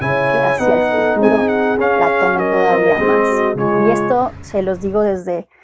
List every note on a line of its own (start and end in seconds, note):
0.00 0.59 C#3
0.00 0.58 E4
0.00 0.60 C#5
0.00 0.58 G#5
0.58 1.18 B3
0.58 1.77 D#4
0.58 0.89 B4
0.58 1.17 F#5
0.90 1.17 A4
1.17 1.78 C4
1.17 2.36 G#4
1.17 1.48 G#5
1.48 1.77 F#5
1.78 2.35 C#4
1.78 2.67 C#4
1.78 2.38 F5
2.35 2.94 F#3
2.35 2.96 A#4
2.35 3.57 D#5
2.67 2.80 C4
2.80 2.95 A#3
2.96 3.54 G#3
2.96 3.55 C4
2.96 3.26 G#4
3.28 3.57 F#4
3.54 4.14 C#3
3.54 4.15 G#3
3.54 4.16 F4
3.54 4.17 C#5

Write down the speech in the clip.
que hacia el futuro la tome todavía más. Y esto se los digo desde